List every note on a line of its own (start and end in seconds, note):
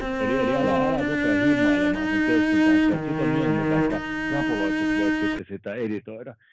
0.00 0.98 C4
0.98 1.94 D4
1.94 2.92 D#4
2.92 3.91 D#3
3.91 5.38 D#4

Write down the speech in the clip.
Eli, eli älä, älä rupea himmailemaan sen tekstin kanssa, että sitten on myöhemmin vaikka krapuloissa voit sitten sitä editoida.